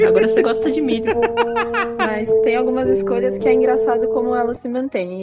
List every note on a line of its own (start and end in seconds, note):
0.00 1.13 A3
1.13 2.25 A#3
2.25 2.81 A3
2.83 3.40 G3
3.40 4.53 A3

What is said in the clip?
Agora você gosta de milho. Mas tem algumas escolhas que é engraçado como elas se mantêm.